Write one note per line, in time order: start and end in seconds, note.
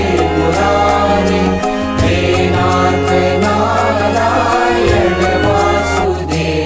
0.00 0.26 C#4
0.00 0.28 F4
0.00 0.56 G#4
0.00 1.05 F5
0.26 0.53 C4
0.26 0.52 D#4
0.52 0.79 A#3
0.52 1.57 C#4
0.52 1.60 A#4
0.79 1.05 G#3
1.05 1.58 F#3
1.05 2.11 D#5
1.59 2.12 G#3
1.59 2.12 C4
1.59 4.50 G#4
2.12 3.70 C#3
2.12 4.22 C#4
2.12 3.68 F5
3.68 4.23 C#4
3.68 3.95 C#5
3.95 5.01 G#5
4.23 4.46 C4
4.23 4.49 D#4
4.46 4.73 A#3
4.46 5.28 F4
4.46 4.73 C#5
4.73 5.02 G#3
4.73 4.99 C5
5.01 5.29 A#3
5.01 5.27 C#5
5.01 5.54 F#5
5.27 5.55 C4
5.27 5.55 D#4
5.27 5.79 G#4
5.54 6.06 C#4
5.54 5.79 F4
5.54 6.06 F5
5.79 6.06 G4
5.79 6.06 A#4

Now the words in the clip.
मुरारे हे नाथ नारायण